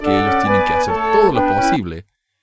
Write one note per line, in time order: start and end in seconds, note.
0.00 0.23 D4
0.00 0.44 A4
0.00 0.86 D5
0.00 0.45 F#5
0.23 0.45 C#4
0.45 0.88 B3
0.45 0.87 B4
0.45 0.88 G#5
0.86 1.32 A3
0.86 1.31 A4
0.86 1.30 C#5
0.86 1.32 A5
1.32 1.54 B3
1.32 1.54 D4
1.32 1.76 B4
1.32 1.76 G5
1.55 1.76 C#4
1.55 1.76 E4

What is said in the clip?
que ellos tienen que hacer todo lo posible